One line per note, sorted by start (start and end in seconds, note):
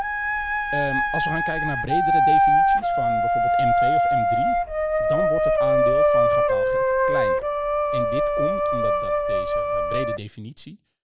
0.00 1.85 G#5
1.88 2.81 G5
2.81 4.66 F5
4.66 5.56 D#5
5.56 6.48 D5
6.48 7.40 C5
7.41 10.17 D5